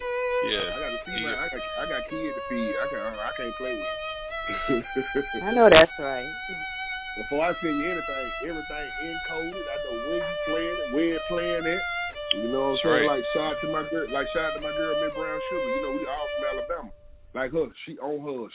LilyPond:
\new Staff \with { instrumentName = "violin" } { \time 4/4 \tempo 4 = 115 b'4 dis''4 fis''4 dis''4 | cis''2 dis''2~ | dis''16 e''4 g''2 fis''8.~ | fis''2~ fis''16 e''4.~ e''16~ |
e''16 fis''2 d''4.~ d''16~ | d''4~ d''16 dis''4 f''4 d''8.~ | d''2. dis''4 | d''4 c''2 d''4 | }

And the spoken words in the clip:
Yeah. I got to see Yeah. mine. I got I got kids to feed. I can I can't play with it. I know that's right. Before I send you anything, everything encoded. I know when you playing it, where playing it. You know what I'm That's saying? right. Like shout out to my girl, like shout out to my girl Miss Brown Sugar. You know we all from Alabama. Like her, she on her.